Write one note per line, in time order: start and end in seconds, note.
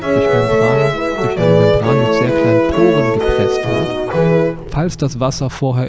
0.00 0.24 C#4
0.00 0.47 G#4
0.00 0.91 C#5
0.00 1.36 E5
0.25 0.47 B3
0.47 0.70 A3
0.47 0.92 A4
0.70 1.15 G#3
0.93 1.15 E4
0.93 1.16 B4
1.15 1.38 F#3
1.15 1.37 F#4
1.15 1.36 A4
1.36 1.83 E3
1.36 1.82 G#4
1.36 1.81 B4
1.36 1.82 D5
1.82 2.28 A3
1.82 2.73 E4
1.82 2.28 A4
1.82 2.27 C#5
2.27 2.73 G#3
2.27 3.18 E4
2.27 2.71 B4
2.71 3.21 A3
2.71 3.63 A4
2.71 3.17 C#5
3.18 3.64 B3
3.18 3.63 F#4
3.18 4.10 D#5
3.63 4.09 B2
3.63 3.86 E4
3.63 3.86 G#4
3.86 4.08 D#4
3.86 4.10 F#4
4.10 4.58 E3
4.10 4.57 E4
4.10 4.56 G#4
4.10 4.55 B4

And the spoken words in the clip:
durch Membran, durch eine Membran mit sehr kleinen Poren gepresst wird, falls das Wasser vorher